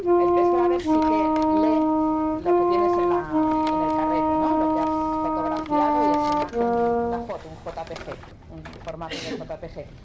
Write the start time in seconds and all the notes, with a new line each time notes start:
0.00 F4
0.81 D#4
2.40 F4
3.26 D#4
5.65 D4
6.48 A#3